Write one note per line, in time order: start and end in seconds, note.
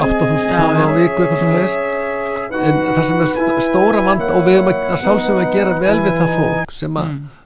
0.00 0.84 C4
0.00 2.50 G#4
0.00 0.83 D#5
0.00 0.85 G#5
0.84 2.50 C#4
0.84 2.49 C#5
0.84 2.51 E5
2.49 3.33 D#4
2.49 3.36 F#4
2.49 4.16 B4
2.49 3.34 F#5
3.34 4.17 E4
3.34 5.03 E4
3.34 4.18 G#5
4.17 5.00 A#3
4.17 5.00 C#5
4.17 5.82 F#5
5.01 5.85 B3
5.01 5.83 D#4
5.01 6.65 B4
5.82 6.65 E3
5.82 6.24 E4
5.82 6.65 G#5
6.25 6.65 D#4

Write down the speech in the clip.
8000 Já, krónu á viku eitthvað svo leys en það sem er st- stóra vand og við erum að, að sjálfsögum að gera vel við það fólk sem að mm,